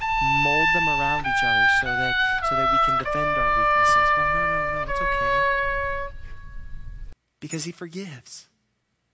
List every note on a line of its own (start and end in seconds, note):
0.00 1.22 A5
1.23 1.85 G5
1.85 2.42 F#5
2.42 3.03 E5
3.04 4.87 D5
4.87 6.09 C#5